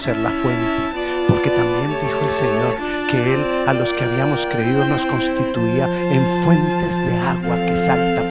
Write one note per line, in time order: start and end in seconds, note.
0.00 0.91 C#4
0.00 0.94 E4
0.00 0.93 E5
0.00 3.72 A5
0.91 1.84 B3
0.91 1.83 F4
0.91 1.87 D5
1.83 2.78 A3
1.83 2.76 G4
1.90 2.79 C#5
2.78 3.25 D4
2.78 4.62 F4
2.78 4.64 D5
3.26 3.68 C4
3.68 4.60 A#3
3.68 5.54 G5
4.62 5.54 C4
4.62 5.55 E4
4.62 7.43 C5
5.54 8.30 F3
5.54 7.39 F4
5.54 7.38 A5
7.39 8.30 C4
7.39 8.30 A4
7.39 8.30 F5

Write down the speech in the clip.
ser la fuente, porque también dijo el Señor que Él a los que habíamos creído nos constituía en fuentes de agua que salta